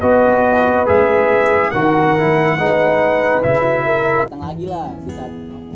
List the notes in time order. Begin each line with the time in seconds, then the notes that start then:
0.00 B3 F#4 B4 D#5
0.85 G#3 G#4 E5
1.70 D#3 F#4 A#4 F#5
2.17 E4
2.57 G#3 D#4 B4
3.42 C#3 E4 E5
3.85 A#4